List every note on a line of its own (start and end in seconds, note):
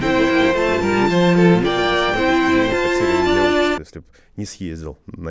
0.00 0.27 C4
0.00 0.53 E4
0.00 0.81 C5
0.00 0.55 G5
0.28 0.54 A#3
0.53 0.81 A3
0.53 2.15 F4
0.53 1.63 A5
0.81 1.08 G3
0.81 1.08 A#4
1.08 1.62 F3
1.08 1.35 C5
1.35 1.62 A4
1.62 2.14 A#3
1.62 2.15 D5
1.62 2.71 G5
2.14 2.68 C4
2.14 2.69 E4
2.14 3.23 C5
2.69 3.77 F4
2.69 2.99 F4
2.69 3.78 A5
2.99 3.25 E4
3.25 3.78 D4
3.25 3.78 D5